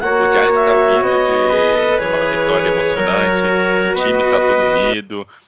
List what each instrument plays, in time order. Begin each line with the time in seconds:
0.00 bassoon A#3, cello F#4, trumpet C#5, clarinet F#5
0.54 clarinet E5
1.00 bassoon B3, clarinet D#5
1.49 cello G#4, trumpet B4
1.74 cello A4
1.98 bassoon E3, cello G#4, clarinet C#5
2.96 bassoon F#3, cello F#4, trumpet A#4
3.93 bassoon B3, trumpet B4, clarinet D#5